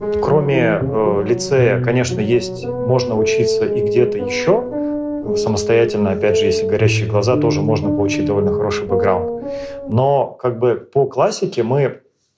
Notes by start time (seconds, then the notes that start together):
0.00 G#3
0.27 F#3
0.51 E3
0.80 C#3
1.04 F#3
1.56 B2
2.09 F#3
2.62 B3
3.15 A3
3.65 G#3
4.18 B3
4.71 D4
5.24 G#3
6.26 A3
6.78 A2
7.29 D3
7.82 D4
8.32 G#3
8.89 A#3
9.41 C#4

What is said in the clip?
кроме лицея, конечно, есть, можно учиться и где-то еще, самостоятельно, опять же, если горящие глаза, тоже можно получить довольно хороший бэкграунд. Но как бы по классике мы